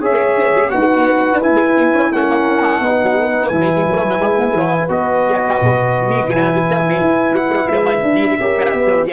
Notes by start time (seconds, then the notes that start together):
0.00 C#4 G#4 C#5 E5
0.69 D#4 F#4 B4 F#5
1.40 E4 G#5
2.11 C#4 A#4 F#5
2.79 B3 D#4 B4
3.48 E3 E4 G#5
3.86 F#3
4.19 G#3
4.52 E3
4.88 B3 F#4 D#5
5.61 B2
6.30 E3 E4 G#5
7.01 E4
7.35 F#5
7.67 G#3 E5
8.02 D4
8.39 C#4 G4 A#4
8.73 B3 B4